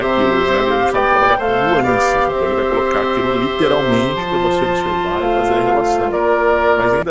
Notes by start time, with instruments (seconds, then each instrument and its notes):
0.00 bassoon C3, clarinet G4, oboe C5, flute E5
0.46 bassoon C4
0.69 flute F5
0.91 bassoon B3, oboe D5, flute G5
1.38 bassoon A3, clarinet A4, oboe C5, flute F5
1.83 bassoon B3, clarinet G4, oboe D5
2.28 bassoon C4, oboe C5, flute E5
3.79 bassoon C3
4.15 bassoon F3, flute A5
4.29 clarinet F4
5.19 bassoon A3, flute F5
6.11 bassoon A#3, oboe A#4, flute D5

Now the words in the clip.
aquilo. O Snyder não sabe trabalhar com nuances, então ele vai colocar aquilo literalmente para você observar e fazer a relação. Mas ainda